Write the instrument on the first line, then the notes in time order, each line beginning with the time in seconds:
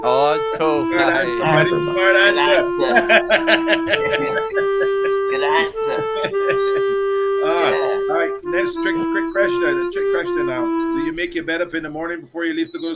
clarinet
0.00 A4
0.59 E4
1.21 F4
3.33 E4
3.91 A4
4.51 G4
5.72 A4
6.30 G4
8.42 F4
8.72 E4
9.32 F4
9.92 G4
10.22 F4
10.52 E4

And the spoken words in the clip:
All two. Smart Nice. answer, buddy. Smart Good answer. answer. Good answer. All right. Yeah. All right. next trick, quick question. A trick question now. Do you make your bed up in the morning before you leave to go to